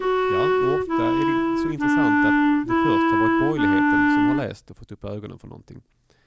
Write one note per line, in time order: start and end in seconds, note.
0.00 0.86 F#4
0.86 1.74 E4
1.78 2.66 D4
2.66 3.54 E4
3.54 4.42 D4